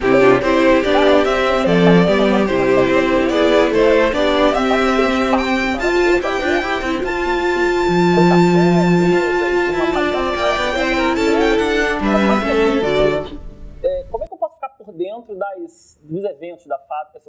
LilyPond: <<
  \new Staff \with { instrumentName = "violin" } { \time 4/4 \tempo 4 = 145 g'4 c''4 d''4 e''4 | d''2 c''2 | d''4 c''4 d''4 e''4~ | e''4 g''4 a''4 g''4~ |
g''4 a''2.~ | a''1~ | a''4 g''2 a''8 g''8 | fis''4 e''2 d''4 | }
  \new Staff \with { instrumentName = "violin" } { \time 4/4 e'8 f'8 g'2. | a'4 g'2. | gis'4 a'4 g'2~ | g'2 c''2~ |
c''1~ | c''1 | d''2 c''8 ais'8 a'4~ | a'4 b'4 a'2 | }
  \new Staff \with { instrumentName = "viola" } { \time 4/4 c'8 d'8 e'4 d'4 c'4~ | c'4 b4 e'2~ | e'2 d'4 c'4~ | c'2 f'4 g'8 f'8 |
g'8 e'8 f'2.~ | f'1~ | f'2 e'2~ | e'8 d'4 cis'16 b16 cis'4 fis'4 | }
  \new Staff \with { instrumentName = "cello" } { \time 4/4 c4 c'4 b4 c'4 | f4 g4 c4 c'4 | b4 a4 b4 c'4~ | c'2 f'4 e'8 d'8 |
e'8 c'8 f'2 f4~ | f2 f'4. e'8 | d'8 c'8 ais8 b8 c'4 cis'4 | d'4 g4 a4 d4 | }
>>